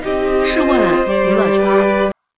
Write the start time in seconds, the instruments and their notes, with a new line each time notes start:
0.00 cello C4, viola D#4, violin G4 D#5
0.53 viola F4, violin C5
1.05 cello G3, viola G4, violin D5
1.59 violin B4